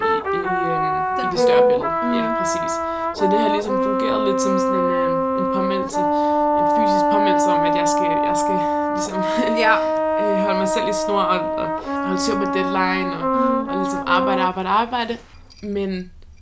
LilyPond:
\new Staff \with { instrumentName = "trombone" } { \time 4/4 \tempo 4 = 132 a'8 g'8 fis'2 b4 | e'2. d'4 | c'1~ | c'4 d'2.~ |
d'1 | dis'1~ | dis'2 cis'2~ | cis'4 c'4 cis'4 c'4 | }